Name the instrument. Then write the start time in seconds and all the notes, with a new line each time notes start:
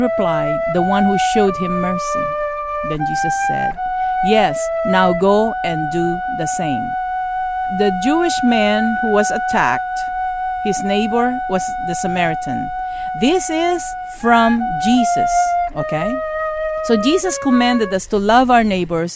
flute
0.00 E5
0.74 F#5
1.46 D5
2.98 G5
3.75 F#5
4.47 E5
5.23 F#5
14.19 G#5
14.58 F#5
14.95 F5
15.74 D#5
17.22 C#5